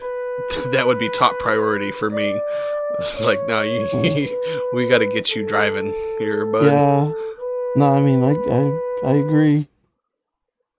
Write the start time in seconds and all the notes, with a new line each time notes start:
0.00 B4
2.11 D5
3.15 C#5
4.21 B4
5.29 A4
7.37 B4